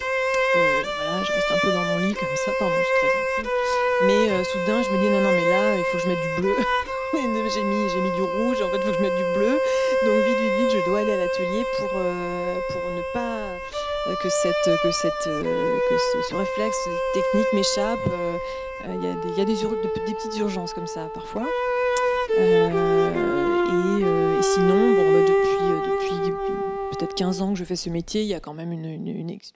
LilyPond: \new Staff \with { instrumentName = "violin" } { \time 4/4 \tempo 4 = 70 c''4 d''4. c''4. | b'4 c''2~ c''8 b'8 | c''1~ | c''1 |
d''2 b'4 c''4~ | c''2 a'2~ | a'4 b'4 a'8 g'8 f'4 | g'1 | }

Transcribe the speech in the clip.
voilà, je reste un peu dans mon lit comme ça, pardon, c'est très intime. Mais soudain, je me dis non, non, mais là, il faut que je mette du bleu. j'ai mis, j'ai mis du rouge, en fait, il faut que je mette du bleu. Donc, vite, vite, vite, je dois aller à l'atelier pour, euh, pour ne pas euh, que, cette, que, cette, euh, que ce, réflexe technique m'échappe. Il y a, des, y a des, des, petites urgences comme ça, parfois. Et, sinon, bon, bah, depuis, depuis peut-être 15 ans que je fais ce métier, il y a quand même une,